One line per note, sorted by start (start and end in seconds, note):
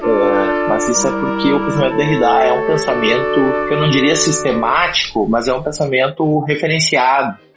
0.00 0.95 D4
0.00 0.95 F4
0.00 0.92 A4
0.00 1.91 D5
0.92 1.88 G3
0.92 2.38 E4
0.92 1.87 A#4
1.88 2.83 A3
1.88 4.74 A4
1.88 2.86 C#5
2.38 2.62 F#4
2.63 2.84 G4
2.84 4.78 D3
2.84 4.74 F#4
2.84 4.77 D5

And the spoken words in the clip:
É, mas isso é porque o pensamento Derrida é um pensamento que eu não diria sistemático, mas é um pensamento referenciado